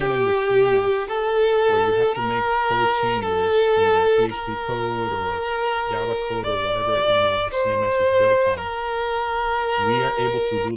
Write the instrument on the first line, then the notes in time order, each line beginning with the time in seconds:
violin
0.00 G4
1.08 A4
2.14 A#4
3.21 A4
4.29 A#4
6.43 D5
7.51 C5
8.56 A#4